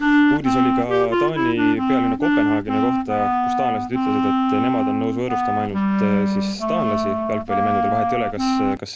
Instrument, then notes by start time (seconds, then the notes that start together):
clarinet
0.00 D4
0.42 C4
0.87 G4
1.08 F4
1.33 E4
1.55 D4
1.75 C4
2.18 D4
2.66 C4
3.05 B3
3.91 C4
5.26 B3
5.69 G3
6.58 A3
7.46 A#3
8.35 C4